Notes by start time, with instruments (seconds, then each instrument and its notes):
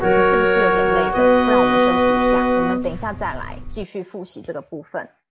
0.00 tuba F#3, trombone F#4, clarinet A#4, oboe C#5
1.12 tuba B3, clarinet B4, oboe D#5